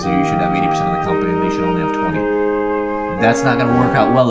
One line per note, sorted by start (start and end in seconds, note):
0.00 1.05 D#3
0.00 1.05 A#3
0.00 1.05 G4
0.00 2.12 D#5
1.05 2.10 G3
1.05 3.17 D#4
1.05 2.11 A#4
2.11 3.17 G#3
2.11 3.68 G#4
2.11 3.17 C5
3.17 4.21 A#3
3.17 4.21 C#4
3.17 4.21 C#5
3.68 4.20 G4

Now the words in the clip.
so you should have 80% of the company and they should only have 20. That's not going to work out well